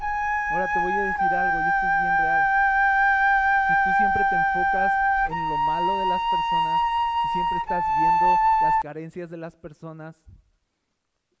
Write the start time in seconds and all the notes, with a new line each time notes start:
0.00 G#5
1.17 G5
5.29 A#5
7.66 A5